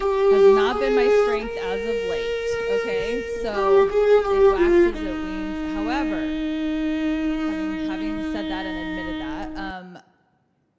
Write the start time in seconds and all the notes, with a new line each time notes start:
0.00 G4
0.70 G#4
1.41 A#4
3.53 G4
3.90 G#4
4.24 G4
4.57 F4
4.94 D#4